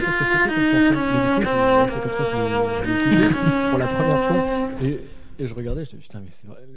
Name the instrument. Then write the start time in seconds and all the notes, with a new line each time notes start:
cello
0.00 F4
0.48 D#4
0.94 C#4
1.44 C4
1.88 A#3
2.84 D#4
3.32 C#4
3.81 C4